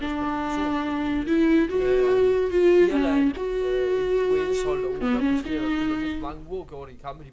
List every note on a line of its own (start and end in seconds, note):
0.00 1.26 D4
1.26 1.68 E4
1.69 2.50 F#4
2.50 2.90 F4
2.90 3.32 C#4
3.36 5.00 F#4
5.00 5.20 B3
5.20 5.40 C#4
5.45 6.29 D#4